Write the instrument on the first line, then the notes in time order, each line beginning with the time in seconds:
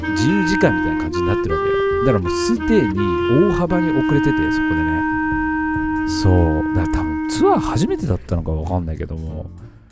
clarinet
0.00 D#4
1.10 F4
1.47 G4
2.22 F4
2.56 D#4
2.94 F4
3.66 D#4